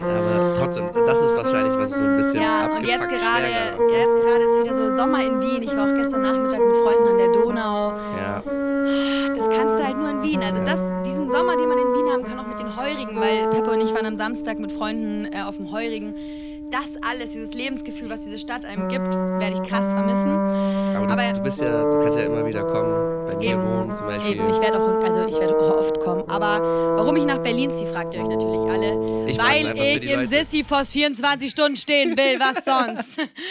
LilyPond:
\new Staff \with { instrumentName = "bassoon" } { \time 4/4 \tempo 4 = 64 f4 ais8 c'8 cis'8 dis'8 f'4 | ais4 c'4 cis'8 c'8 ais4 | gis4 cis'4 a8 gis8 fis4 | b4 gis4 a4 d'4~ |
d'1 | fis4 g2 d4 | e4 fis8 gis8 a4 dis4 | e2 a,2 | }